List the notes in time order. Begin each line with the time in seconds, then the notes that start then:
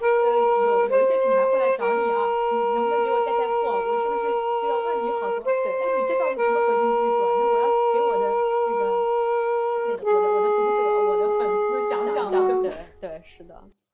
0.00 A#4
0.89 C5
1.78 A#4
5.45 C5
6.36 A#4
10.01 G#4
12.26 F#4